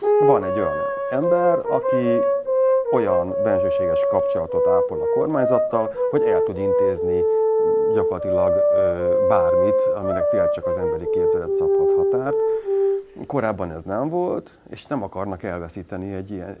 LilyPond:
\new Staff \with { instrumentName = "horn" } { \time 4/4 \tempo 4 = 147 gis'4 cis''2 c''4 | ais'8 c''8 cis''4 c''4 ais'8 c''8 | cis''2. b'4 | ais'4 dis''4 cis''8 b'8 a'4 |
b'4 a'2. | d''2 c''2~ | c''8 d''16 e''16 d''4 c''8 ais'8 a'4 | g'2 a'4 g'4 | }